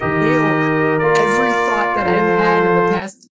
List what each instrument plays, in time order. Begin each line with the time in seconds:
0.00 tuba D#3, trombone G4, horn A#4, trumpet D#5
0.99 tuba A#3, trombone F4, trumpet D5
1.96 trumpet C5
2.03 tuba F3, horn A4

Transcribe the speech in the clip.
nail every thought that I've had in the past